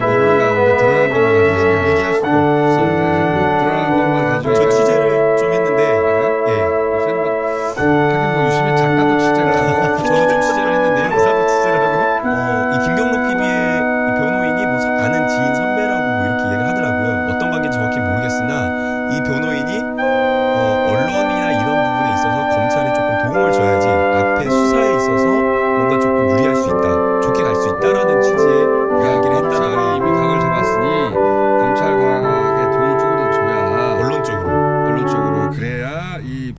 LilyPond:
<<
  \new Staff \with { instrumentName = "trumpet" } { \time 4/4 \tempo 4 = 54 e''2 fis''2 | e''2. fis''4~ | fis''4 gis''4 a''4 fis''4~ | fis''1~ |
fis''2 g''2~ | g''4 f''4 e''2 | d''2. c''4 | b'4 a'2. | }
  \new Staff \with { instrumentName = "horn" } { \time 4/4 b'4 a'2~ a'8 b'8 | cis''2. a'4~ | a'4 b'4 cis''4 b'4~ | b'1~ |
b'2 c''4 d''4~ | d''4 b'4 g'2 | a'4 g'2~ g'8 a'8 | b'8 g'2~ g'8 fis'4 | }
  \new Staff \with { instrumentName = "trombone" } { \time 4/4 e'8 b8 cis'4 d'2 | e'2. d'4~ | d'2 e'2 | dis'1~ |
dis'2. d'4~ | d'2 c'2~ | c'4 b8 c'8 d'8 e'16 f'16 e'4 | d'4 e'2 d'8 cis'8 | }
  \new Staff \with { instrumentName = "tuba" } { \time 4/4 gis4 a4 d8 e8 fis8 d8 | a2. d4 | d'8 cis'8 b4 a4 b4~ | b1~ |
b1~ | b4 g4 c'2 | fis4 g8 a8 b4 e8 fis8 | g4 cis2 d4 | }
>>